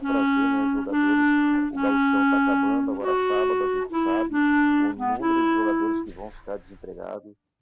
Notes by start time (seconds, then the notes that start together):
0.00 C#4
0.89 D4
1.72 C#4
3.00 F#4
3.89 E4
4.29 D4
4.96 B3
5.19 E4